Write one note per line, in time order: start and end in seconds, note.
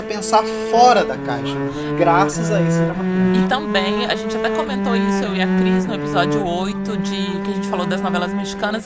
0.00 1.14 A3
1.14 1.73 C#3
1.74 2.33 D3
2.34 2.93 E3
2.94 3.49 F#3
3.49 4.08 G#3
4.08 4.67 A3
4.67 5.26 G3
5.26 5.85 F#3
5.86 6.45 D3
6.47 8.80 G3